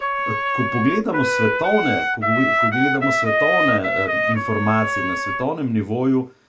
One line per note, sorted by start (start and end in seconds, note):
0.00 1.05 C#5
1.12 1.63 B4
1.63 2.18 F#5
2.21 2.71 E5
2.71 2.98 F#5
3.00 3.25 E5
3.25 3.80 D#5
3.83 4.07 E5
4.07 4.35 D#5
4.35 5.44 C#5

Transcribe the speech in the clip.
Eh, ko pogledamo svetovne, ko, ko gledamo svetovne informacije na svetovnem nivoju,